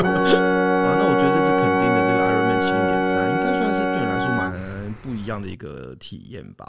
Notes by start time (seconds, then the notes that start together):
0.00 F#3 C#4 A#4 F#5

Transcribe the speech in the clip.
好了，那我觉得这次肯定的这个 Ironman 七零点三，应该算是对你来说蛮不一样的一个体验吧？